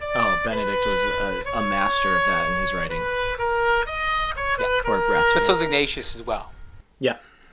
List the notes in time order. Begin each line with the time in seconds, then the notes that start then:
0.00 D5
0.51 B4
1.45 C#5
2.89 B4
3.38 A#4
3.86 D#5
4.36 C#5
4.58 B4
4.84 A#4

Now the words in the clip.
Oh, Benedict was a, a master of that in his writing. Yeah. Or Ratzinger. But so's Ignatius as well. Yeah.